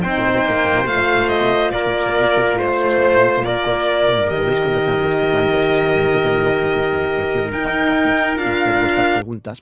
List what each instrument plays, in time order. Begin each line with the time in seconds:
0.00 cello C4, horn D#4, trumpet C5, violin G5
0.45 cello A#3
0.85 cello A3, horn F4, violin F5
1.28 violin D#5
1.71 cello A#3, trumpet A#4, violin D5
2.57 cello A3, trumpet C5, violin C5
3.44 cello A#3, trumpet A#4, violin D5
4.27 cello D#3, horn G4, violin D#5
7.51 cello D#4, horn D#4, violin G5
8.36 cello D4, horn F4, violin F5